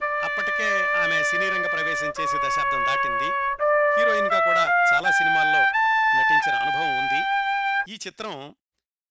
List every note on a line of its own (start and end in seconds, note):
0.00 2.15 D5
2.16 3.58 C#5
3.59 4.29 D5
4.29 4.65 E5
4.66 5.01 F5
5.03 5.73 G5
5.73 6.42 A5
6.42 7.84 G5